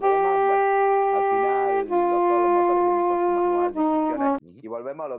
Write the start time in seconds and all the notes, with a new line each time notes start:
0.00 G4
1.85 F4
3.72 D#4
4.14 C#4